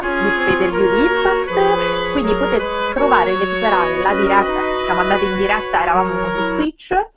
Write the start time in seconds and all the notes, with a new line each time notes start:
0.00 C#4 F4 G#4 C#5
0.35 C4
0.70 A#3 A#4
1.10 F#4
1.46 F3 G#4 B4
2.21 F#3 A#4
2.57 G#3 B4
2.96 A#3 F#4 C#5
3.32 F#3
3.68 B3 D#5
4.06 C#4 B4
4.26 A#4
4.43 D#4 B4
4.81 E4
5.17 F#4 C#5
5.93 F#3 A#4
6.33 E4